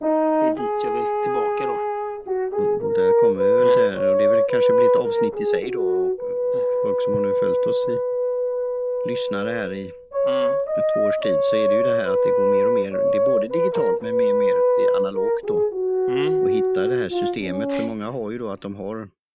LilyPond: \new Staff \with { instrumentName = "horn" } { \time 4/4 \tempo 4 = 107 dis'4 gis'2. | fis'8 gis'8 ais'4 b'4 cis''4 | b'4 ais'8 gis'8 fis'4 b'4~ | b'1~ |
b'2 cis''4 dis''4 | cis''4. b'4. cis''4 | b'8 ais'8 b'2 ais'8 gis'8 | fis'2~ fis'8 f'8 cis'4 | }